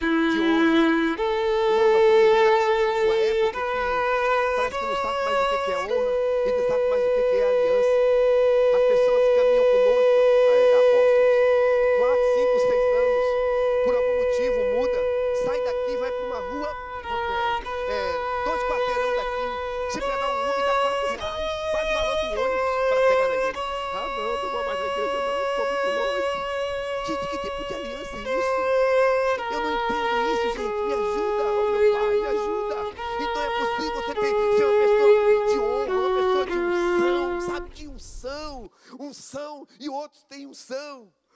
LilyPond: \new Staff \with { instrumentName = "violin" } { \time 4/4 \tempo 4 = 51 e'4 a'2 b'4 | cis''4 b'2.~ | b'1~ | b'2~ b'8 ais'8 b'4~ |
b'4 cis''4 dis''4 c''4 | cis''1 | c''4 ais'4 gis'2 | ais'4 gis'4. fis'8 f'4 | }